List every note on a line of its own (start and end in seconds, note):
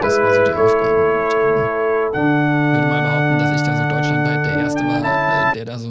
0.00 0.53 G#3
0.00 2.13 E4
0.00 0.55 B4
0.00 0.56 B4
0.56 2.14 A3
0.56 5.54 A4
0.56 2.12 C#5
2.12 4.51 D3
2.12 5.01 D4
2.12 4.75 F#5
4.52 5.03 D4
4.75 5.01 G5
5.01 5.54 C#4
5.01 5.54 E4
5.01 5.54 A5